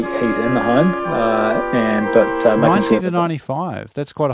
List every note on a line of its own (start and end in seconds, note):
0.00 1.02 C#4
0.00 2.01 F4
0.00 1.01 G#4
0.00 2.00 D5
1.03 2.02 B3
1.03 3.01 G4
2.00 3.01 A#3
2.00 3.01 E4
2.00 3.00 C5